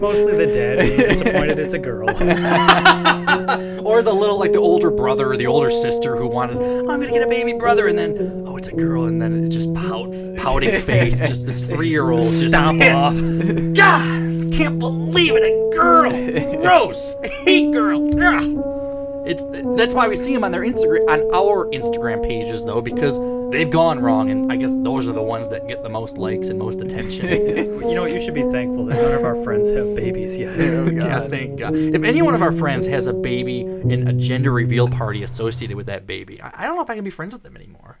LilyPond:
\new Staff \with { instrumentName = "tuba" } { \time 4/4 \tempo 4 = 55 gis4 fis4 f4 fis4 | gis4 ais4 b8 ais8 gis8 fis8 | e4 fis4 b,4 e4~ | e2 a8 b8 cis'4 |
d'4 cis'4 b4 a4 | ais4 b4 c'4 cis'4 | fis4 gis8 ais8 b8 ais8 gis8 fis8 | e8 cis8 dis8 e8 fis4 b,4 | }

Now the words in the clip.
Mostly the dad being disappointed it's a girl. Or the little, like the older brother or the older sister who wanted, oh, I'm gonna get a baby brother, and then, oh, it's a girl, and then it just pout, pouting face, just this three year old just Stomp off. God, can't believe it, a girl, gross, I hate girls. Ugh. It's that's why we see them on their Instagram on our Instagram pages though because they've gone wrong, and I guess those are the ones that get the most likes and most attention. You know what? You should be thankful that none of our friends have babies yet. Oh, Yeah, thank God. If any one of our friends has a baby and a gender reveal party associated with that baby, I, I don't know if I can be friends with them anymore.